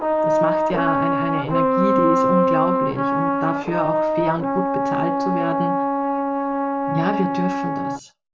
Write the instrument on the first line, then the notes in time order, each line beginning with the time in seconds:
trombone
0.00 D#4
0.75 C#4
1.50 C4
2.94 C#4
3.67 D#4
4.38 C#4